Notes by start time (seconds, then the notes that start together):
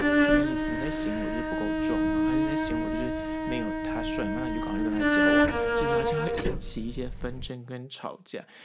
0.00 D4
0.44 D#4
5.00 D4
5.49 A#3